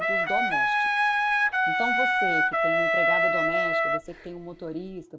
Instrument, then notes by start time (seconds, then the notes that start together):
trumpet
0.00 E5
0.26 F#5
0.50 G#5
1.52 F#5
2.52 E5